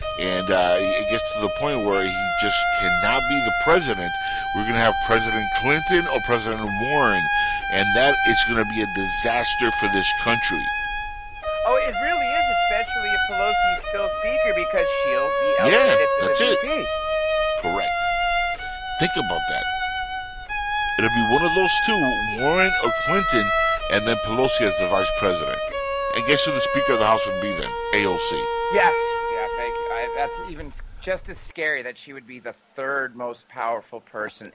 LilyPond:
\new Staff \with { instrumentName = "violin" } { \time 4/4 \tempo 4 = 63 dis''2 f''2 | g''2. gis''4 | g''4 gis''2. | dis''8 f''4 fis''8 f''8 dis''4 cis''8~ |
cis''4. dis''4 f''4 fis''8~ | fis''4. gis''2 fis''8 | e''4 dis''2 cis''4~ | cis''4 ais'2. | }